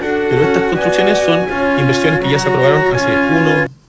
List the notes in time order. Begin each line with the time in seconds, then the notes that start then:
0.00 D4 F#4 A4 F#5
0.39 C#4
0.74 B3 D5 G#5
1.49 C#4 F4 C#5
2.22 F#3 F#4 A#5
2.93 C#4 F4 G#5
3.34 B4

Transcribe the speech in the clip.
Pero estas construcciones son inversiones que ya se aprobaron hace uno,